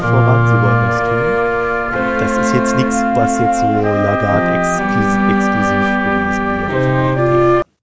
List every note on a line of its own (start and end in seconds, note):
0.00 0.97 A#2
0.00 1.93 A#3
0.00 3.81 F4
0.00 1.92 D5
0.97 1.92 A#3
1.93 3.81 A3
1.93 4.76 C4
1.93 2.89 C5
2.90 3.83 F5
3.81 4.29 C4
3.81 7.62 G4
3.81 4.78 D#5
4.31 4.78 F3
4.76 6.67 G3
4.76 6.66 B3
4.76 6.69 D5
6.67 7.62 C3
6.67 7.16 D#4
6.67 7.15 C5
7.15 7.62 F4
7.15 7.62 D5